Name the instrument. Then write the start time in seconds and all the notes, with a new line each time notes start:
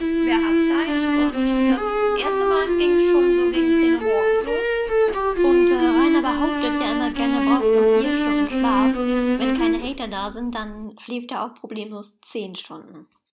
viola
0.00 E4
0.86 D4
1.33 C4
1.76 G#4
2.23 G4
2.66 F4
3.54 E4
4.00 A4
4.46 A#4
4.89 A4
5.14 G4
5.36 F4
5.78 E4
6.23 D4
7.15 C#4
7.59 A3
8.03 D4
8.50 C4
8.93 B3
9.38 C4
9.57 E4